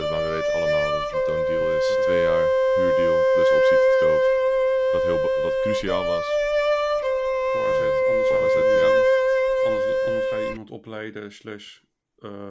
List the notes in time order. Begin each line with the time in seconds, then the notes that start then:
0.00 D5
1.13 C5
5.87 D5
7.02 C5